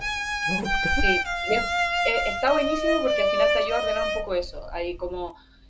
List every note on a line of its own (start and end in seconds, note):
0.00 0.61 G#5
0.64 1.25 G5
1.25 2.46 F5
2.46 3.07 D#5
3.07 3.67 D5
3.67 4.28 D#5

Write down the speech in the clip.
reuniones. Lo voy a buscar. Sí, y es- eh, está buenísimo porque al final te ayuda a ordenar un poco eso. Hay como,